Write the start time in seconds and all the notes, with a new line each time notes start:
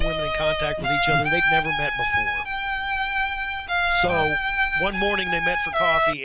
0.00 D#5
0.83 F5
1.24 G5
1.63 G#5
2.45 G5
3.68 F5
4.09 G5
4.92 G#5
5.72 E5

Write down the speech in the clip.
women in contact with each other. They'd never met before. So one morning they met for coffee